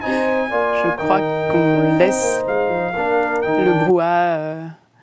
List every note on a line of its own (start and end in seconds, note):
0.00 0.51 C4
0.00 0.49 D#4
0.00 0.49 C5
0.00 0.97 G#5
0.49 0.99 A#3
0.49 0.98 F4
0.49 0.96 D5
0.96 1.48 D#3
0.96 2.93 D#4
0.96 1.93 A#4
0.96 2.43 G5
1.48 1.72 D#4
1.74 1.97 D4
1.97 2.20 C4
1.97 2.93 C5
2.20 2.45 A#3
2.47 2.68 G#3
2.47 3.41 F5
2.68 2.92 F3
2.93 3.44 A#3
2.93 3.44 D4
2.93 3.90 A#4
3.41 3.90 D#3
3.41 3.66 D#4
3.41 3.90 G5
3.66 3.90 D4